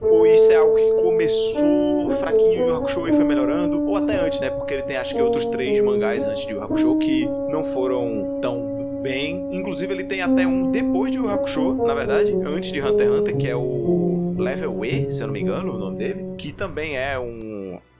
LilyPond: \new Staff \with { instrumentName = "tuba" } { \time 4/4 \tempo 4 = 117 a2. d'4 | cis'8 a8 b8 cis'8 d'2 | cis'2 ais4 gis4 | cis'4 dis'4 cis'2~ |
cis'1 | c'2 cis'8 c'8 ais8 gis8 | fis4 gis4 cis4 f4 | fis4 cis4 fis2 | }